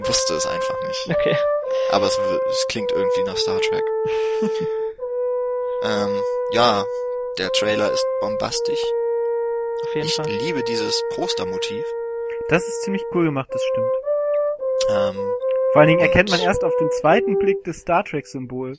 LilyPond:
\new Staff \with { instrumentName = "horn" } { \time 4/4 \tempo 4 = 109 c''2 d''4 c''4~ | c''4 b'4 a'2~ | a'4 b'2.~ | b'4. c''2 ais'8~ |
ais'1~ | ais'1~ | ais'8 c''4 d''4 c''4 b'8 | c''4. b'16 a'16 b'4 g'4 | }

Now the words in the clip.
wusste es einfach nicht. Okay. Aber es, es klingt irgendwie nach Star Trek. ähm, ja, der Trailer ist bombastisch. Auf jeden Ich Fall. liebe dieses Postermotiv. Das ist ziemlich cool gemacht, das stimmt. Ähm, Vor allen Dingen erkennt man erst auf den zweiten Blick das Star Trek-Symbol.